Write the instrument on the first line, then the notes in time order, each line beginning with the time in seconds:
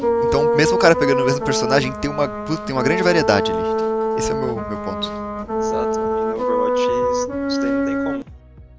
bassoon
0.00 A#3
0.92 B3
1.39 A3
1.81 G#3
2.75 A3
4.54 G#3
5.47 A3
6.36 B3
7.27 C#4